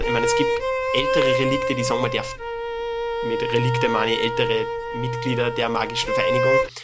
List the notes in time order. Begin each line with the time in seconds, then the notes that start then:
0.02 A#4
0.59 C5
2.37 A#4
6.06 C5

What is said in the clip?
Ich meine, es gibt ältere Relikte, die sagen, man darf mit Relikte meine ich ältere Mitglieder der magischen Vereinigung,